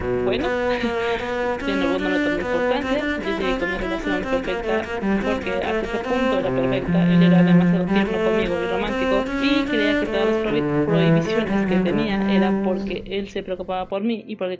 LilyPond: \new Staff \with { instrumentName = "cello" } { \time 4/4 \tempo 4 = 149 b,4 b4 ais4 b4 | cis'4 d'4 b4 c'8 d'8 | e'8 c'8 f'8 e'8 d'8 c'8 ais8 a8 | ais8 g8 c'8 ais8 a8 ais8 c'4 |
c4 f2~ f8 g8 | a4 ais4 c'4 cis'4 | d'4 a4 d4 e4 | a8 g8 fis8 d8 g2 | }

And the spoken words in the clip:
Bueno, de nuevo no le tomé importancia, yo seguí con mi relación perfecta porque hasta ese punto era perfecta, él era demasiado tierno conmigo y romántico y creía que todas las prohibiciones que tenía era porque él se preocupaba por mí y porque